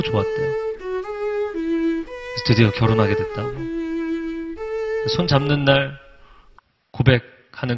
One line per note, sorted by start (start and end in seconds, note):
0.00 0.76 A4
0.79 1.03 F#4
1.03 1.54 G#4
1.54 2.04 E4
2.06 2.82 B4
2.82 3.30 A4
3.30 3.55 G#4
3.56 4.56 E4
4.56 5.31 A4
5.31 5.56 G#4